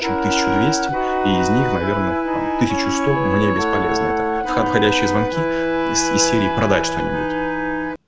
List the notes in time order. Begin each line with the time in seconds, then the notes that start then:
0.00 C#4 E4 A#4 F#5
0.91 D#4 F#4 B4
1.79 E4 G#5
2.24 D#4
2.67 C#4 C#5
3.12 B3
3.54 A3 F#5
4.43 B3 D#4 B4
5.30 E3 E4 G#5
7.09 D#4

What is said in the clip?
чем 1200, и из них, наверное, там, 1100 мне бесполезно. Это входящие звонки из, из серии «продать что-нибудь».